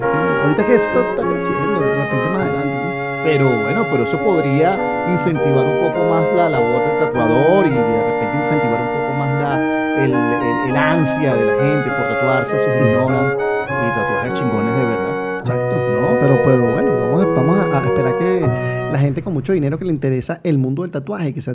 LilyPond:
<<
  \new Staff \with { instrumentName = "trumpet" } { \time 4/4 \tempo 4 = 101 ais'4 c''4 cis''4 dis''4 | f''1~ | f''4 g''4 f''2 | g''4 f''2. |
g''4 gis''8 ais''8 gis''4. fis''8 | f''4 dis''4 f''8 fis''8 gis''4 | fis''2 dis''2~ | dis''4 cis''2 dis''4 | }
  \new Staff \with { instrumentName = "horn" } { \time 4/4 f'8 g'8 gis'2.~ | gis'1~ | gis'4 g'4 c''4 ais'4~ | ais'1~ |
ais'2 dis''4 c''4 | cis''4 c''4 gis'4 cis''8 b'8 | ais'2 fis'2 | gis'2 fis'2 | }
  \new Staff \with { instrumentName = "trombone" } { \time 4/4 cis'4 dis'4 cis'4. c'8 | cis'1 | d'4 dis'2 d'4 | dis'4 d'2. |
dis'4 f'4 dis'4 gis'4~ | gis'2 cis'8 dis'8 f'4 | cis'2 b2~ | b2 ais4 fis4 | }
  \new Staff \with { instrumentName = "tuba" } { \time 4/4 ais4 gis8 fis8 f8 cis8 gis4 | cis2. cis'4 | b4 ais4 gis4 ais4 | dis4 ais2. |
dis'4 d'4 c'4 gis4 | cis'4 gis4 cis'4 cis4 | fis2 b,4 b8 ais8 | gis8 fis8 e4 fis4 b,4 | }
>>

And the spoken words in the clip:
Es que ahorita que esto está creciendo, de repente más adelante, ¿no? Pero bueno, pero eso podría incentivar un poco más la labor del tatuador y de repente incentivar un poco más la, el, el- el ansia de la gente por tatuarse, sus ignorant y tatuajes chingones de verdad. Exacto. ¿No? Pero, pero bueno, vamos, a, vamos a, a esperar que la gente con mucho dinero que le interesa el mundo del tatuaje y que se